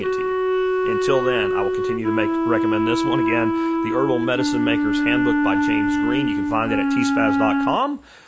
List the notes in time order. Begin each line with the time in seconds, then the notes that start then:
0.00 F#4
2.00 E4
4.33 D4
6.63 C#4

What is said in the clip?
it to you. Until then, I will continue to make recommend this one again, the Herbal Medicine Maker's Handbook by James Green. You can find it at tspaz.com